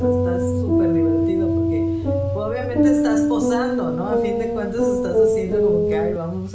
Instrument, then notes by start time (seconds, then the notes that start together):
tuba
0.00 B3
0.67 E4
2.04 C#4
2.75 D4
3.40 B3
4.08 A#3
4.78 B3
5.12 A3
5.50 G#3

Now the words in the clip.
sea, estás súper divertido porque obviamente estás posando, ¿no? A fin de cuentas estás haciendo como que, ay, vamos